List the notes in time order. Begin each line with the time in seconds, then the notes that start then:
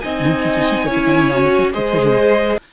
0.00 C4 D#4 D#5 G#5
0.85 C#4 E4 C#5
1.32 F#4
1.72 G#3 G#4 C5 D#5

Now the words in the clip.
Donc tout ceci, ça fait quand même une armée de terre qui est très jeune.